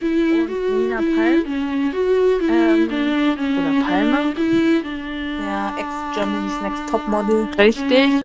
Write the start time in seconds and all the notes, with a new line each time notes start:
0.01 E4
0.48 F#4
0.98 E4
1.45 C#4
1.92 F#4
2.40 E4
2.90 D4
3.37 C#4
3.85 D4
4.37 E4
4.83 D4
7.75 C#4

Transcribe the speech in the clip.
und Romina Palm. Ähm, oder Palme. Ja, ex-Germany's Next Topmodel. Richtig.